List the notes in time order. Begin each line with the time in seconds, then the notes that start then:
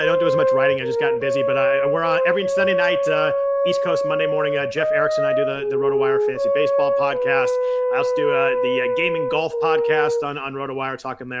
0.00 C5
0.81 A#4
1.20 C#5
2.01 C5
2.39 C#5
4.76 D#5
5.56 G#4
6.34 C#5
7.10 B4
9.49 A#4